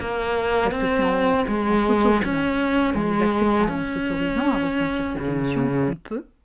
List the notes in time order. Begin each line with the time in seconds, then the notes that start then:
0.00 A#3
0.71 C4
1.47 G#3
2.24 C#4
2.94 G#3
3.67 C#4
5.19 C#3